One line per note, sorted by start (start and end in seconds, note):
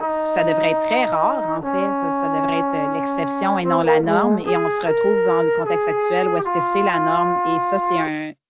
0.00 1.61 D#4
1.61 3.63 C#4
3.63 3.83 C4
3.83 4.03 A#3
4.03 4.44 G#3
4.45 4.85 G#4
4.85 5.65 A#4
5.65 6.45 G#4
6.45 8.07 F4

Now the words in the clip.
ça devrait être très rare, en fait. Ça, devrait être l'exception et non la norme. Et on se retrouve dans le contexte actuel où est-ce que c'est la norme. Et ça, c'est un